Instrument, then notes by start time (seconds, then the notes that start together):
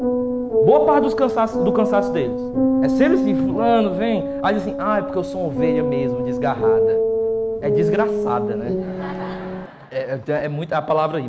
tuba
0.00 B3
0.49 A3
1.52 B3
2.54 C4
3.51 C#4
5.55 B3
6.59 A3
7.61 G#3
8.66 F#3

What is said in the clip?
Boa parte dos cansaço, do cansaço deles. É sempre assim, fulano, vem. Aí assim, ah, é porque eu sou ovelha mesmo, desgarrada. É desgraçada, né? É, é, é muita a palavra aí.